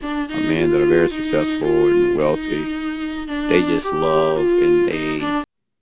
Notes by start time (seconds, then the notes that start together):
0.01 D4
0.29 D#4
0.56 F4
1.10 D#4
1.63 F4
2.20 D#4
3.27 D4
3.83 G4
4.35 F4
4.92 D#4
5.19 D4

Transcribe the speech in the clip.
are men that are very successful and wealthy. They just love and they